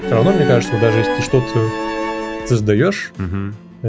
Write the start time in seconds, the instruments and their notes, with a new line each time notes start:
0.00 cello F#3, viola C#4, violin A4 F#5
0.63 cello B3, viola D4, violin B4 G#5
1.27 cello A3, viola E4, violin C#5 A5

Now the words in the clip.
Все равно, мне кажется, вот даже если ты что-то создаешь, угу.